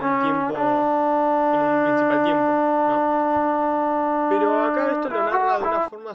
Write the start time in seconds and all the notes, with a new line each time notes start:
0.00 C#4
0.54 D4
5.10 E4
5.32 F#4
5.64 E4